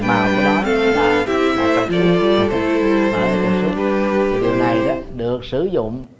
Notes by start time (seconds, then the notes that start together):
0.00 G3 D4 B4 G5
0.63 A3 C4 A4 F5
0.94 B3 D4
1.26 C4 E4 G4 E5
1.56 A3 C5
1.87 F3 F4 A4 D5
2.20 G3
2.49 A3 E4 C5
2.81 G3
3.13 F#3 D4
3.74 G3 G4 B4
4.39 C3 E4 C5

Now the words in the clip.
màu của nó là là trong suốt. Mà nó là trong suốt. Thì điều này đó được sử dụng